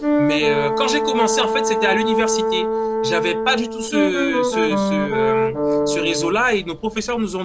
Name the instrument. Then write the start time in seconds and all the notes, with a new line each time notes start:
bassoon
0.00 D4
0.40 A3
3.90 D4
4.12 C#4
4.31 B3
4.50 A3
4.68 G3
5.09 A3
5.53 D3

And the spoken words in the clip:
Mais quand j'ai commencé, en fait, c'était à l'université j'avais pas du tout ce, ce, ce, euh, ce réseau-là et nos professeurs nous ont